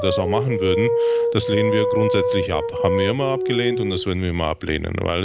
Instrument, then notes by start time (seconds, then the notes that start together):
horn
0.00 C#5
0.22 G#4
0.47 A#4
1.37 B4
2.51 A#4
2.71 B4
3.17 F#4